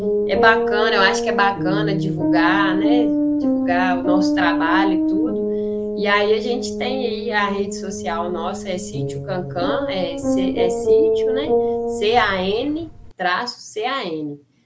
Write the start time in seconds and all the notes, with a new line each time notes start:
0.00 G#3
0.34 A#3
1.55 D#3
2.19 D#4
2.81 D4
3.41 C4
4.04 D4
4.64 D#4
5.26 G#3
8.94 C#3
9.60 C#4
10.22 C4
10.55 A#3
10.83 A3
11.46 A#3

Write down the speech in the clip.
É bacana, eu acho que é bacana divulgar, né? Divulgar o nosso trabalho e tudo. E aí a gente tem aí a rede social nossa, é Sítio Cancan, é, é sítio, né? C-A-N, traço C-A-N.